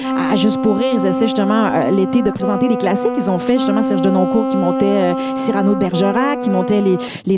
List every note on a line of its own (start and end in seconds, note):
0.00 2.35 C4
2.38 3.52 B3
3.52 5.88 C4
5.90 7.08 B3